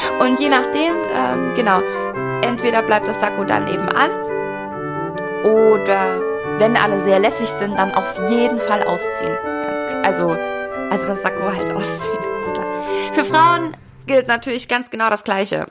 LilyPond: <<
  \new Staff \with { instrumentName = "trumpet" } { \time 4/4 \tempo 4 = 140 c''4 g'4 c''4 d''4~ | d''4 c''4 d''4 b'4 | a'2 b'4 a'4 | d''4 e''4. d''4.~ |
d''4 e''8 fis''8 g''4 fis''4 | e''2 fis''2 | g''4 e''4 d''4 e''8 d''8 | c''2 b'4 c''4 | }
  \new Staff \with { instrumentName = "horn" } { \time 4/4 g'2 c''2 | b'4 g'4 a'4 g'4 | fis'8 g'8 a'4. g'8 fis'8 g'8 | a'4 b'4 a'2~ |
a'2 b'8 cis''8 d''4~ | d''4 cis''4 d''2~ | d''4. c''8 b'2 | a'2 g'2 | }
  \new Staff \with { instrumentName = "trombone" } { \time 4/4 dis'4 d'4 dis'4 gis'4 | g'8 f'8 e'4 d'2~ | d'1~ | d'2 cis'4 fis'4~ |
fis'4 e'4 d'8 e'8 fis'8 d'8 | b'4 a'2. | g'2. gis'4 | e'4 d'2 e'4 | }
  \new Staff \with { instrumentName = "tuba" } { \time 4/4 c'4 ais4 gis8 g8 f4 | g4 c4 fis4 g4 | d8 e8 fis4 g4 d8 e8 | fis4 g4 a4 d4 |
d'4 cis'4 b4 a4 | gis4 a4 d'4 c'4 | b4 c'4 g8 f8 e4 | a8 g8 fis4 g4 c4 | }
>>